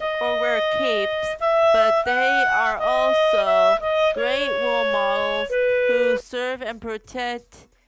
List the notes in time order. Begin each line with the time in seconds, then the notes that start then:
0.00 D#5
1.39 E5
2.04 F#5
2.79 D#5
3.45 E5
3.79 D#5
4.15 C#5
5.50 B4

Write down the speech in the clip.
or wear capes, but they are also great role models who serve and protect